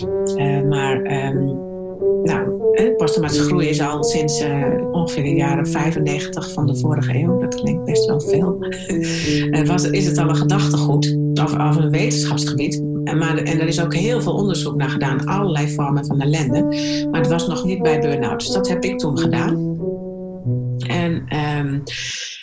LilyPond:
\new Staff \with { instrumentName = "tuba" } { \time 4/4 \tempo 4 = 91 g2 fis4 g4 | a4 d4 ais4 b4 | e4 fis4 b,4 b4 | a8 g8 fis8 e8 d2~ |
d1~ | d1~ | d4 d'4 b4 ais4 | b4 e4 fis4 b,4 | }